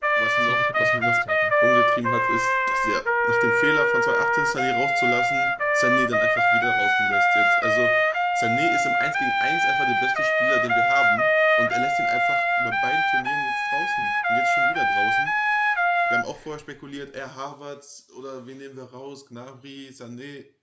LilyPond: \new Staff \with { instrumentName = "trumpet" } { \time 4/4 \tempo 4 = 118 d''4. dis''8 f''8 dis''8 d''4 | c''2 ais'2~ | ais'4 f''2 d''4 | dis''8 f''8 fis''4 f''4 dis''4 |
f''2 g''2 | dis''4 f''4 dis''4 f''4~ | f''4 g''4 gis''2 | f''4 g''4 gis''4 f''4 | }